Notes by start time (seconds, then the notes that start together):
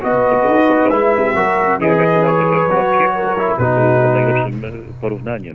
0.00 B3 F#4 B4 D#5
0.46 D#4
0.89 G#3 E4 E5
1.34 F#3 F#4 A#4
1.78 E3 G#4 B4 D#5
2.25 C#5
2.66 F#3 F#4
3.15 A#4
3.38 E4
3.57 B2 D#4 F#4 B4